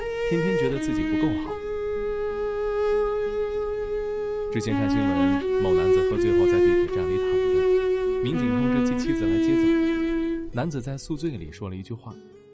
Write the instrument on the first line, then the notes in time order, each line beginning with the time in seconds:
viola
0.00 A#4
0.74 D#4
1.46 G#4
4.69 C#4
5.41 F#4
6.15 F4
6.88 F#4
8.32 B3
9.04 E4